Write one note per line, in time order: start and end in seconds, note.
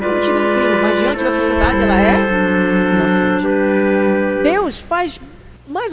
0.00 1.14 G#3
0.00 1.13 F4
0.00 1.13 B4
0.00 1.14 D5
1.13 1.71 A3
1.13 2.27 E4
1.13 3.40 A4
1.13 3.42 C5
1.71 2.28 G3
2.28 3.40 F#3
2.28 4.56 D4
3.40 4.53 G3
3.40 4.57 G4
3.40 4.56 B4